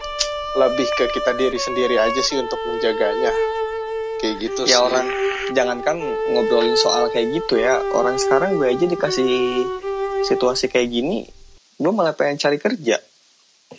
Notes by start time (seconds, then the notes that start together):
0.00 D5
1.54 C#5
2.29 A4
4.46 G4
5.98 A4
7.50 G4
9.04 F#4
9.81 G4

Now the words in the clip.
lebih ke kita diri sendiri aja sih untuk menjaganya kayak gitu Ya sih orang jangankan ngobrolin soal kayak gitu ya. Orang sekarang gue aja dikasih situasi kayak gini, gue malah pengen cari kerja.